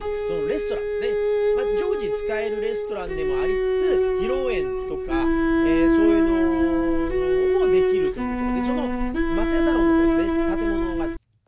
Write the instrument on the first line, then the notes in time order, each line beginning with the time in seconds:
viola
0.00 G#4
3.07 F#4
5.08 E4
7.10 F#4
8.16 B3
9.14 E4